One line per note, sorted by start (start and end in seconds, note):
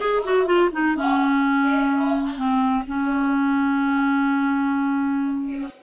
0.00 0.22 G#4
0.24 0.46 F#4
0.46 0.69 F4
0.72 0.96 D#4
0.96 2.36 C#4
2.36 2.83 C4
2.87 5.70 C#4